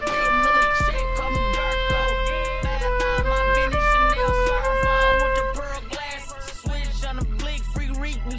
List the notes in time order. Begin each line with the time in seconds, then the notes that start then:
0.00 D5
0.93 C5
2.80 B4
3.23 C5
3.70 D5
4.16 B4
4.62 C5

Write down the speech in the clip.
get a million check, call me Darko. Bad we